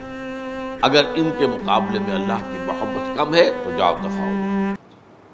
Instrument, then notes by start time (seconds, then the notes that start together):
cello
0.00 C4
0.81 B3
1.60 G3
2.39 C4
3.18 B3
3.98 G3